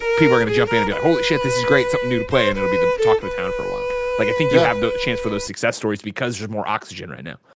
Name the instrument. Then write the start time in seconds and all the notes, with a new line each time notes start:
violin
0.00 A#4
0.47 G#4
0.66 A#4
0.91 B4
2.31 C5
2.55 B4
2.98 A4
3.21 B4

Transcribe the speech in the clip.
People are going to jump in and be like, "Holy shit, this is great! Something new to play," and it'll be the talk of the town for a while. Like I think you yeah. have the chance for those success stories because there's more oxygen right now